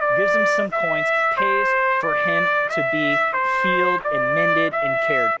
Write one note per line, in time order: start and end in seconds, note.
0.00 0.67 D5
0.71 1.36 E5
1.36 2.02 C5
2.02 2.69 D5
2.69 3.33 E5
3.33 3.99 C5
4.04 4.70 D5
4.72 5.37 E5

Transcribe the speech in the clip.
gives him some coins, pays for him to be healed and mended and cared